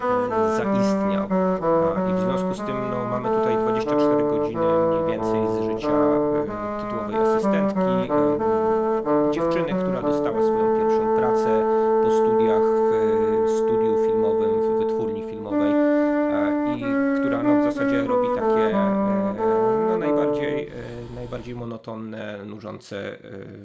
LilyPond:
\new Staff \with { instrumentName = "bassoon" } { \time 4/4 \tempo 4 = 93 b8 a8 g4 fis8 e8 fis4 | gis4 a4 d4 e4 | a,4 d4 gis4 a8 g8 | fis8 d8 a4 d8 e8 fis8 d8 |
a1~ | a1 | d'2 cis'4 d'8 cis'8 | b8 a8 g4 a4 d4 | }